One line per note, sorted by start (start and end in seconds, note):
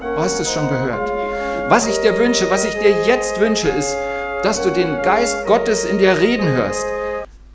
0.00 0.90 A#3
0.00 0.43 C#4
0.00 0.45 A#4
0.00 0.91 F#5
0.43 0.89 D#4
0.43 0.90 C5
0.90 1.81 G#3
0.90 1.36 F4
0.90 2.73 C#5
0.90 1.82 F5
1.38 1.83 C#4
1.82 2.72 G3
1.82 2.74 A#4
1.82 3.63 D#5
2.72 3.62 G#3
2.72 4.53 G#4
2.72 3.64 C5
3.63 4.54 C#4
3.63 6.34 C#5
3.63 4.54 F5
4.53 5.00 A#3
4.53 5.43 C#4
4.53 4.98 F#5
4.98 5.45 G#3
4.98 5.44 F5
5.43 6.36 F#3
5.43 6.34 A#4
5.43 7.25 D#5
6.34 7.25 G#3
6.34 7.25 G#4
6.34 7.25 C5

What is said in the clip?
Du hast es schon gehört. Was ich dir wünsche, was ich dir jetzt wünsche, ist, dass du den Geist Gottes in dir reden hörst.